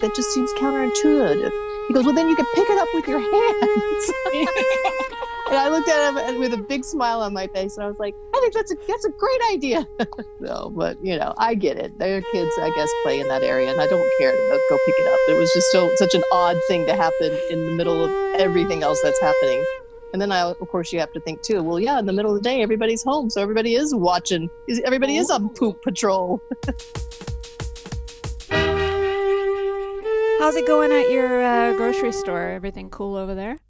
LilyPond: \new Staff \with { instrumentName = "violin" } { \time 4/4 \tempo 4 = 59 gis'2 ais'4 gis'4 | c''4 ais'4. gis'4.~ | gis'1 | ais'4 c''2.~ |
c''4. g'4 c''4 ais'8~ | ais'1~ | ais'1 | g'4. a'8 b'4 g'4 | }